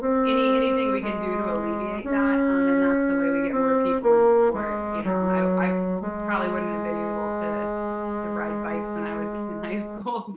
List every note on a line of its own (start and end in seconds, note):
0.00 1.00 C4
1.02 2.02 G#3
2.04 3.51 C#4
3.51 4.01 C4
4.02 4.52 A#3
4.53 5.03 G#3
5.04 6.00 F#3
6.00 10.00 G#3